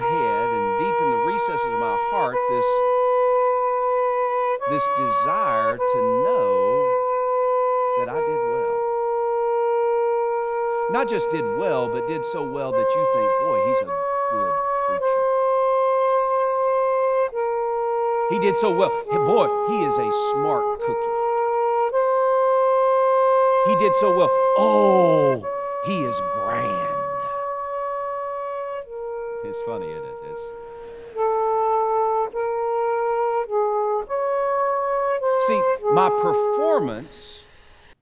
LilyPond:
\new Staff \with { instrumentName = "saxophone" } { \time 4/4 \tempo 4 = 52 ais'2 b'2 | cis''4 b'2 ais'4~ | ais'2. c''4 | cis''4 c''2 ais'4~ |
ais'8 gis'4. ais'4 c''4~ | c''2 cis''2~ | cis''4 ais'2 a'4 | ais'4 gis'8 cis''4 c''8 gis'4 | }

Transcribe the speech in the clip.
head and deep in the recesses of my heart this, this desire to know that I did well. Not just did well, but did so well that you think, boy, he's a good preacher. He did so well. Boy, he is a smart cookie. He did so well. Oh, he is grand. It's funny, isn't it? It's... See, my performance